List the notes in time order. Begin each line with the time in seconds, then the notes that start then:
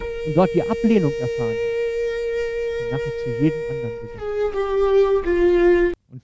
0.00 A#4
4.18 G#4
4.53 G4
5.24 F4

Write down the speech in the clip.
und dort die Ablehnung erfahren hat, ist er nachher zu jedem anderen gegangen. Und